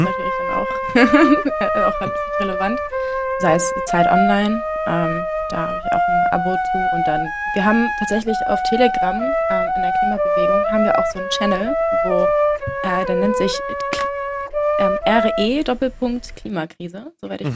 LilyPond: \new Staff \with { instrumentName = "flute" } { \time 4/4 \tempo 4 = 124 c''2 d''4 dis''4 | d''2 c''2 | f''4 dis''2. | f''4 fis''2 gis''4~ |
gis''4 fis''2 e''4 | fis''4 d''4 e''4 cis''4 | e''4 d''4 cis''4 b'4 | cis''2 d''4 e''4 | }